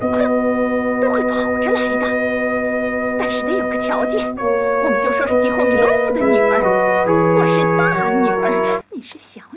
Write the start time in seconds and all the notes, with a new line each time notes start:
0.00 B3 F#4 B4 D#5
4.36 A#3 C#5
5.25 B3 B4 D#5
5.74 A#3
6.17 G#3 E4 E5
6.62 F#3 F#4 D#5
7.05 E3 G#4 C#5
7.92 F#3 F#4 A#4
8.38 E4